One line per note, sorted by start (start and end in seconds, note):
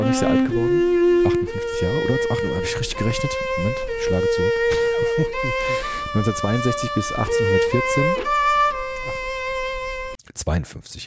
0.00 0.48 C4
0.50 1.46 F4
1.46 2.91 A#4
2.94 3.88 C5
3.88 5.33 A#4
5.33 5.81 C5
5.81 7.26 D5
7.28 7.71 A#4
7.71 8.19 C5
8.25 8.71 D5
8.71 10.15 C5